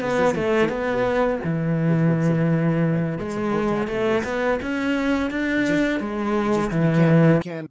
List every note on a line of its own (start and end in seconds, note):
0.00 0.35 B3
0.35 0.68 A3
0.68 1.39 B3
1.43 3.18 E3
3.18 3.87 G#3
3.87 4.23 A3
4.24 4.59 B3
4.62 5.30 C#4
5.30 6.00 D4
6.00 6.70 G#3
6.71 7.41 E3